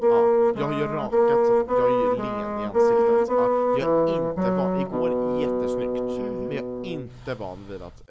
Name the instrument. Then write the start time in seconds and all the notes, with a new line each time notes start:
bassoon
0.00 A#3
0.54 G#3
1.10 A#3
1.67 B3
2.16 G#3
2.73 A#3
3.27 B3
3.80 E3
4.35 F#3
4.89 B2